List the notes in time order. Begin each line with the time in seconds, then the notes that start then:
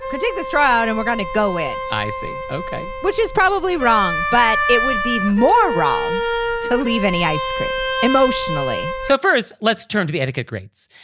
0.00 C5
3.78 D5
5.36 A#4
6.84 C5